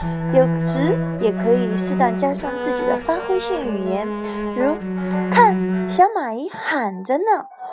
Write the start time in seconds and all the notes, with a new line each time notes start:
0.01 E3
1.18 F#3
2.43 B3
3.01 A#3
3.63 G#3
4.80 F#3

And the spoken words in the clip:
有时也可以适当加上自己的发挥性语言，如看小蚂蚁喊着呢，